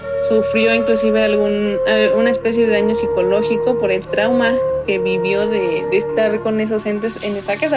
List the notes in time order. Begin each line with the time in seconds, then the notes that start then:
0.00 C#5
1.63 C5
2.42 A#4
4.06 C5
4.86 A#4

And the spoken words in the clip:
sufrió inclusive algún una especie de daño psicológico por el trauma que vivió de, de estar con esos entes en esa casa.